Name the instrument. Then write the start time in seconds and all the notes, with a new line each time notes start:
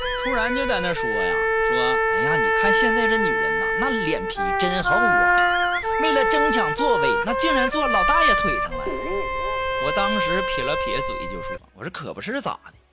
oboe
0.00 B4
0.95 A4
4.35 G4
4.83 F4
5.82 A4
6.77 A#4
7.26 C5
7.71 D5
8.71 C5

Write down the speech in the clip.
突然就在那说呀，说，哎呀，你看现在这女人呐，那脸皮真厚啊！为了争抢座位，那竟然坐老大爷腿上了。我当时撇了撇嘴就说，我说可不是咋的，